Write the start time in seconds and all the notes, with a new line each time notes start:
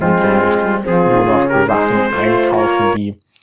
0.00 F3 G#3 C4 F4
0.20 G3
0.41 G#3
0.62 G3
0.83 F3 C4 F4 G#4
1.06 D#3
1.27 C#3 C#4
1.48 G4 A#4
1.66 G#3 D#4 G#4 C5
1.92 C4
2.11 A3 F4 C5
2.54 A#3 A#4 C#5